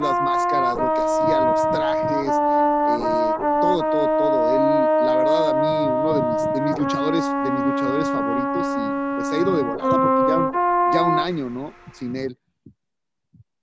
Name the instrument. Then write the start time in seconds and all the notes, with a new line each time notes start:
trombone
0.00 F4
0.77 D#4
2.25 D4
3.02 D#4
3.40 D4
3.77 D#4
6.78 C#4
9.79 C4
10.52 F4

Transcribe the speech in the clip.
las máscaras, lo que hacía, los trajes, eh, todo, todo, todo. Él, la verdad, a mí, uno de mis, de mis luchadores, de mis luchadores favoritos, y pues ha ido de volada porque ya un, ya un año, ¿no? Sin él.